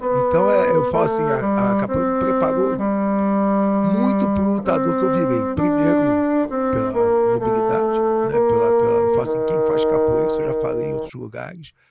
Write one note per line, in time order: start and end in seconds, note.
0.00 0.92 B3
0.92 1.38 A3
1.40 1.86 G3
1.87 2.78 C4
2.78 4.62 G3
4.63 5.56 C4
5.56 6.48 D4
6.49 6.93 C4
6.93 7.38 A#3
7.38 8.31 A3
8.31 9.23 A#3
9.23 11.08 D#3